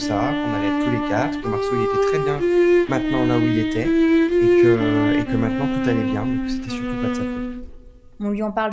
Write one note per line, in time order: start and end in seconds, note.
0.00 1.43 D4
1.43 2.38 G4
2.39 2.87 F4
2.87 3.83 D#4
3.83 4.29 E4
4.29 4.77 F4
4.78 5.25 D4
5.25 6.67 C4
6.67 7.63 B3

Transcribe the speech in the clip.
ça, qu'on allait être tous les quatre, que Marceau il était très bien maintenant là où il était, et que et que maintenant tout allait bien, mais que c'était surtout pas de sa faute. On lui en parle